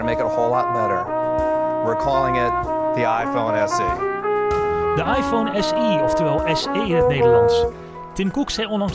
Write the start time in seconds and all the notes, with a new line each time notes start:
0.00 D#4
0.52 F4
1.07 D#4
2.12 F4
2.65 D#4
3.21 C#4
3.46 D#4
3.70 F4
3.98 G4
4.23 G#4
5.04 C#4
5.56 D#4
6.64 C#4
6.88 B3
7.18 A#3